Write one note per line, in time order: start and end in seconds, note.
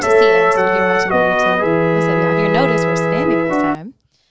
0.00 0.55 A3
0.00 1.07 A4
0.00 1.07 C#5
0.00 0.55 E5
0.55 1.08 F#3
0.55 1.10 F#5
1.07 1.62 B3
1.07 1.59 F#4
1.07 3.75 B4
1.07 1.62 D#5
1.59 3.23 E3
1.59 3.46 G#4
1.59 3.75 E5
3.23 3.49 E4
3.49 3.75 D4
3.49 3.75 F#4